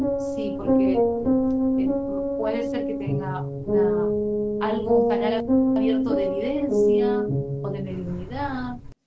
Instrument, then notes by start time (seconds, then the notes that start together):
tuba
0.00 C#4
0.66 C4
0.94 A#3
1.25 C4
1.85 C#4
3.06 C#3
3.66 G#3
4.87 A#3
5.47 C4
6.09 C#4
6.69 G#3
7.28 C#3